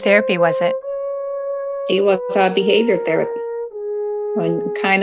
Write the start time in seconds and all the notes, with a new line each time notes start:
0.00 C5
0.81 C#5
2.06 B4
2.47 A#4
3.70 G#4